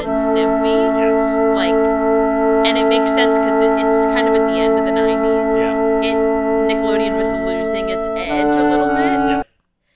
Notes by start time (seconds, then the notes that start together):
0.00 A3 C#4 A4 E5
8.26 D3 D4 F#5
8.84 C#4